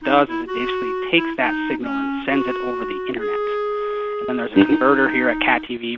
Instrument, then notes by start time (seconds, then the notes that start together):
clarinet
0.01 D#4
0.26 E4
0.45 F#4
1.13 E4
1.38 D#4
1.80 C#4
2.26 F#4
3.16 G#4
4.51 D#4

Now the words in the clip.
does is it basically takes that signal and sends it over the internet and then there's a Mhm. converter here at cat tv